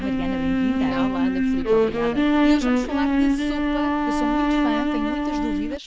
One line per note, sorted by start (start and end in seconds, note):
0.00 1.65 C4
1.65 1.89 A3
1.93 2.16 A#3
2.16 2.61 D4
2.61 2.85 B3
2.90 3.37 C#4
3.37 5.77 D4